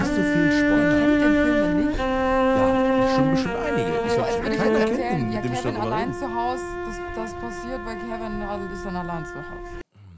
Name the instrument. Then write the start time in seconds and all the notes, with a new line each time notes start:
cello
0.00 D4
1.98 C4
3.44 A#3
4.44 A3
4.93 F4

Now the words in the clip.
Nicht so viel Wer Spoilern. kennt den Film denn nicht? Ja, schon bestimmt einige. Ach Ich so, hab, als würde ich jetzt erzählen, ja, ich Kevin allein rede. zu Hause, das, das passiert, weil Kevin ist dann allein zu Hause.